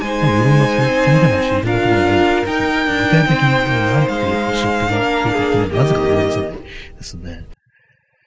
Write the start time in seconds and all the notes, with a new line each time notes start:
0.00 G#3 D#4 C5 G#5
0.82 C4
1.63 D4 F4 A#4 F5
2.46 D#4 G5
2.86 D4
3.25 C4 C5
3.66 A#3
4.08 G#3 F5
4.88 A#3 D4 A#4
5.32 G#4
5.69 D#3 A#3 G4 D#5